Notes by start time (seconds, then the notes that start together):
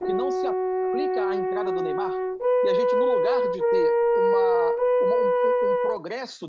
0.01 F#4
2.40 B4
3.59 A#4
4.77 B4